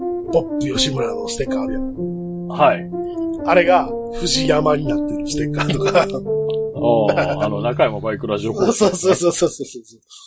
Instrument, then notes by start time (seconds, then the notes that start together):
tuba
0.00 F4
0.27 E4
0.48 D4
0.74 C4
0.96 A#3
1.46 C4
1.97 F3
2.92 F4
3.13 E4
3.38 D4
3.63 C4
3.86 A#3
4.33 C4
4.84 D4
5.30 D3
5.77 G3
6.25 A3
6.75 D3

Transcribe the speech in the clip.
ポップ吉村のステッカーあるやん。はい。あれが、富士山になってるステッカーとか。おうあの、中山バイクラジオコそうそうそうそうそうそう。